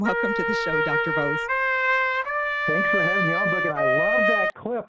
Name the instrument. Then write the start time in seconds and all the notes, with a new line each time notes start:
trumpet
0.04 A#4
1.48 C5
2.25 D5
3.76 D#5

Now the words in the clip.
Welcome to the show, Dr. Vost. Thanks for having me on, Brooke. And I love that clip.